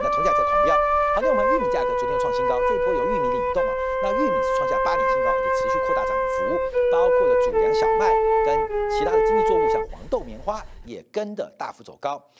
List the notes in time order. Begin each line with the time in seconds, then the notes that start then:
0.00 D5
1.21 C5
1.58 B4
3.56 C5
6.72 B4
7.52 A4
8.69 G#4
9.09 A4